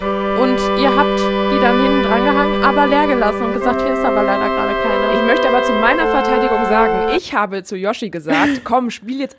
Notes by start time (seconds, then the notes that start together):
0.00 G3 G4 B4 D5
3.59 C4 C5 E5
4.81 B3
5.97 A3 A4 F#5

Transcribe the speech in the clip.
Und ihr habt die dann hinten dran gehangen, aber leer gelassen und gesagt, hier ist aber leider gerade keiner. Ich möchte aber zu meiner Verteidigung sagen, ich habe zu Yoshi gesagt, komm, spiel jetzt